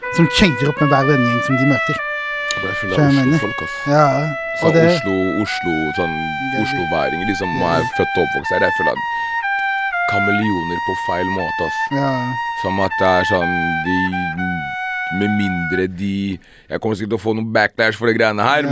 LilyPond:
\new Staff \with { instrumentName = "trumpet" } { \time 4/4 \tempo 4 = 121 b'4. cis''8 d''4 e''4 | d''2 cis''2 | e''2. fis''4 | g''2. a''4 |
g''4 a''4 ais''4 g''4 | f''4 ais''2 a''4 | ais''2 a''4 g''4 | a''8 g''8 fis''2. | }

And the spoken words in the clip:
som changer opp med hver vennegjeng som de møter. Jeg ble full av. Oslo-folk, ass. Ja, Sånn det Oslo, Oslo, sånn Oslo-væringer, de som er født og oppvokst her. Jeg føler at kameleoner på feil måte, ass. Ja. Som at det er sånn De Med mindre de Jeg kommer sikkert til å få noe backlash for de greiene her, Ja.